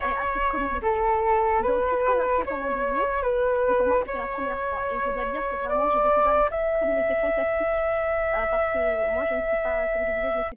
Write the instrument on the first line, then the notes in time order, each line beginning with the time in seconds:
flute
0.00 C#5
0.81 A4
1.62 B4
2.45 C#5
3.22 B4
4.06 C#5
5.68 D5
6.50 E5